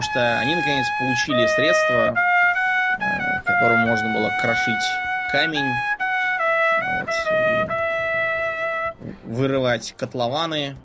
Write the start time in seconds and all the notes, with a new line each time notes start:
0.00 G#5
1.28 D#5
2.15 F5
2.54 F#5
2.99 G#5
3.19 F#5
3.45 F5
3.85 F#5
5.54 G#5
5.99 F#5
6.38 E5
6.81 F#5
7.06 E5
7.25 D#5
7.69 E5